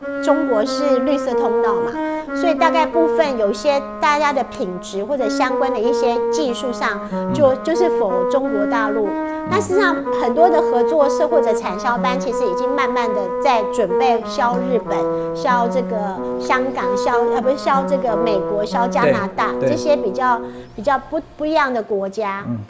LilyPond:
\new Staff \with { instrumentName = "bassoon" } { \time 4/4 \tempo 4 = 93 cis'4 c'4 ais4 dis'8 cis'8 | c'8 ais8 gis2. | cis'8 b8 ais4 gis4 fis8 gis8 | ais8 b8 cis'4 dis'4 cis'8 b8 |
ais4 b8 ais8 gis8 fis8 b4~ | b4. ais8 gis8 fis8 e4 | fis4 b,4 b8 ais8 gis8 fis8 | e4 fis4 b,2 | }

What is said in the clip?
中国是绿色通道嘛，所以大概部分有一些大家的品质或者相关的一些技术上，就就是否中国大陆。那实际上很多的合作社或者产销班，其实已经慢慢的在准备销日本、销这个香港、销呃不是销这个美国、销加拿大这些比较比较不不一样的国家。